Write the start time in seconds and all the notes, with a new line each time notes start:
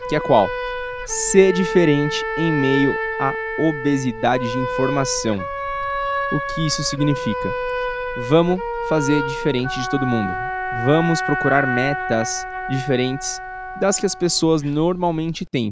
0.00 B4
1.08 A4
4.31 B4
5.37 C#5
6.97 B4
8.56 A#4
9.62 F#4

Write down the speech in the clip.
Que é qual? Ser diferente em meio à obesidade de informação. O que isso significa? Vamos fazer diferente de todo mundo. Vamos procurar metas diferentes das que as pessoas normalmente têm.